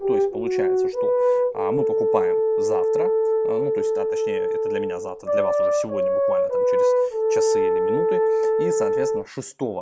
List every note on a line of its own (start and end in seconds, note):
0.00 0.31 G4
0.31 0.93 F#4
0.93 1.54 B4
1.54 5.25 A4
5.25 5.87 D5
5.88 6.49 C#5
6.49 7.11 B4
7.11 9.26 A4